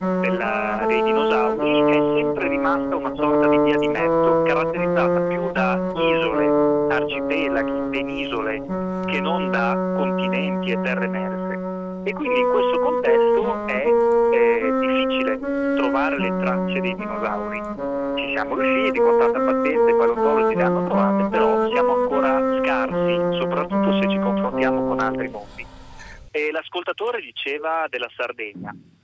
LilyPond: \new Staff \with { instrumentName = "bassoon" } { \time 4/4 \tempo 4 = 76 fis8 gis8 a4 d4 cis4 | d4 e4 f4 fis8 e8 | d4 cis2 fis4~ | fis2.~ fis8 b8~ |
b8 ais8 gis8 ais4 c'4 cis'8~ | cis'8 fis4 gis4 cis4 c'8 | ais8 c'8 ais8 a8 f8 g8 a8 b8 | c'4 f4 g4 c4 | }